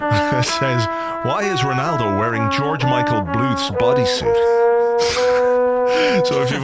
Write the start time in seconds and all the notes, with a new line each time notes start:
0.00 D4
0.46 E4
1.41 F#4
1.85 E4
2.32 C#4
2.81 D4
3.25 C#4
3.73 B3
4.21 A#3
5.13 B3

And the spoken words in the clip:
says, "Why is Ronaldo wearing George Michael Bluth's bodysuit?" So if you